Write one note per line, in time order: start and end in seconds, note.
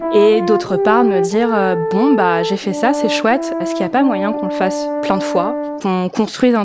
0.00 0.31 E4
0.31 0.63 F4
0.67 1.30 G4
1.30 2.61 A4
2.62 3.26 D4
3.26 3.90 E4
3.90 5.86 D4